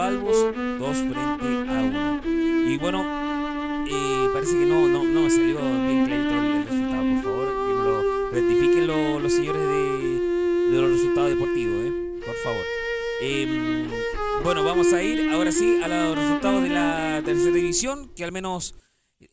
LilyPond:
\new Staff \with { instrumentName = "viola" } { \time 4/4 \tempo 4 = 108 b8 a8 b8 c'8 d'8 b8 c'8 d'8 | e'4 d'2 g'4 | f'4 e'4 c'4 d'4 | c'4 g'2 f'4 |
dis'8 f'8 g'4 f'2~ | f'2 ais'2 | dis'4 ais'8 gis'8 g'8 f'8 dis'4 | f'8 dis'8 d'8 c'8 d'8 dis'8 f'4 | }